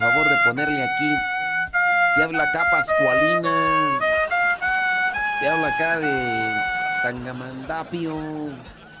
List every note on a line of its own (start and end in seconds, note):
0.00 0.55 F5
0.56 1.70 F#5
1.72 2.29 F5
2.32 2.58 F#5
2.58 2.86 F5
2.87 3.43 D#5
3.43 3.99 C#5
3.99 4.28 D#5
4.30 4.58 F5
4.60 5.13 F#5
5.13 5.98 G#5
6.01 7.11 F#5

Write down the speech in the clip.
favor de ponerle aquí, te habla acá Pascualina, te habla acá de Tangamandapio.